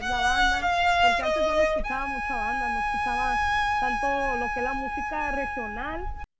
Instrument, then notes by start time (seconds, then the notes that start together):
violin
0.00 F#5
0.62 F5
1.22 D#5
1.83 G#5